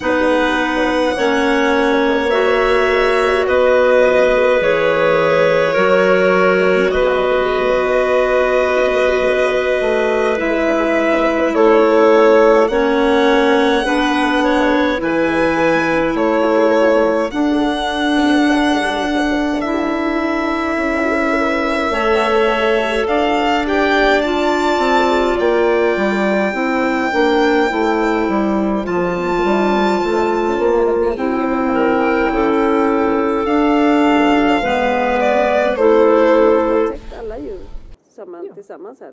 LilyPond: <<
  \new Staff \with { instrumentName = "violin" } { \time 4/4 \tempo 4 = 52 fis''2 e''4 dis''4 | cis''2 dis''2~ | dis''4 e''4 cis''4 fis''4~ | fis''4 gis''4 cis''4 fis''4~ |
fis''4 e''2. | f''8 g''8 a''4 g''2~ | g''4 a''2 g''4~ | g''4 f''4. d''8 c''4 | }
  \new Staff \with { instrumentName = "clarinet" } { \time 4/4 b'4 cis''2 b'4~ | b'4 ais'4 b'2~ | b'2 a'4 cis''4 | b'8 cis''8 b'4 a'2~ |
a'2. cis''4 | d''2. c''4~ | c''2.~ c''8 ais'8 | a'2 b'4 a'4 | }
  \new Staff \with { instrumentName = "clarinet" } { \time 4/4 dis'4 cis'4 fis'2 | gis'4 fis'2.~ | fis'4 e'2 cis'4 | d'4 e'2 d'4~ |
d'4 e'2 a'4~ | a'8 g'8 f'2 e'8 d'8 | e'4 f'2 e'4~ | e'4 d'4 b4 e'4 | }
  \new Staff \with { instrumentName = "bassoon" } { \time 4/4 b4 ais2 b4 | e4 fis4 b2~ | b8 a8 gis4 a4 ais4 | b4 e4 a4 d'4~ |
d'2 cis'4 a4 | d'4. c'8 ais8 g8 c'8 ais8 | a8 g8 f8 g8 a8 ais8 c'4 | cis'4 d'4 gis4 a4 | }
>>